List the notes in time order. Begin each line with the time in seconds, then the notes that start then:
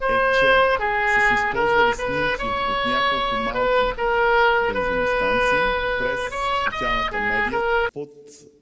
0.00 C5
0.79 G#4
1.54 A#4
1.98 B4
2.38 C#5
3.53 B4
3.97 A#4
4.74 B4
6.30 C#5
6.71 D#5
7.11 G#4
7.51 A#4